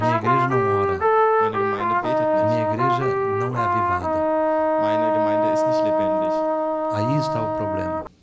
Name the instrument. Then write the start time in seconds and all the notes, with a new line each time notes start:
trombone
0.00 E4
0.25 F4
0.50 G4
1.00 A4
1.53 G4
1.79 F4
2.03 D#4
2.78 F4
3.00 G4
3.56 F4
4.01 D#4